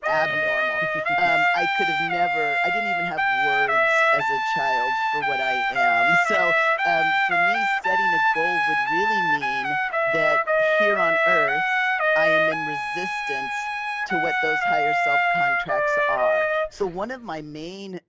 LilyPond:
\new Staff \with { instrumentName = "trumpet" } { \time 4/4 \tempo 4 = 115 dis''2 f''4 g''4 | f''2 g''4 e''4 | a''2 g''4 f''4 | e''4 g''4 f''8 g''8 a''4 |
gis''4 a''4 gis''8 fis''8 e''4 | dis''4 e''4 fis''4 dis''4 | gis''2. fis''4 | f''2 d''4 dis''4 | }